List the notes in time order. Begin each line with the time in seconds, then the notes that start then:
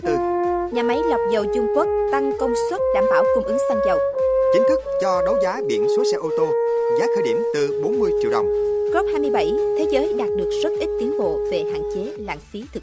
0.02 F4
0.71 A#4
1.39 G#4
2.38 A#4
2.76 C5
3.43 C#5
4.13 C5
4.82 C#5
5.53 G#4
6.20 A#4
7.58 G#4